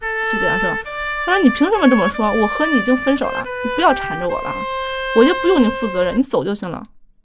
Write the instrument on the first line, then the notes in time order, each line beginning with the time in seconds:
oboe
0.01 A4
0.84 D5
1.74 C#5
2.13 D5
3.22 C5
3.45 B4
3.86 G4
4.28 C5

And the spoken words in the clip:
是这样说，他说你凭什么这么说？我和你已经分手了，你不要缠着我了，我就不用你负责任，你走就行了。